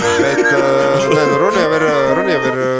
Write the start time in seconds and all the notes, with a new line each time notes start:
0.00 A#3 D4 F4 A#4
1.01 A3 F4 C5
1.54 A#3 D5
1.79 A#4
2.05 C4 D#4 D#5
2.31 A4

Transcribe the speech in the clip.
bet, uh, nē, nu, runa jau ir, runa jau ir